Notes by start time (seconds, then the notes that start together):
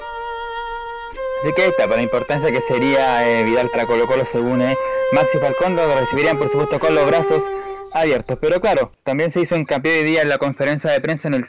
0.00 A#4
1.16 C5
2.27 A#4
4.52 C5
5.64 A#4
6.20 G#4
6.81 G4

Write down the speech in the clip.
Así que ahí está, para la importancia que sería eh, Vidal para Colo Colo según eh, Maxi Falcón, lo recibirían por supuesto con los brazos abiertos. Pero claro, también se hizo hincapié hoy día en la conferencia de prensa en el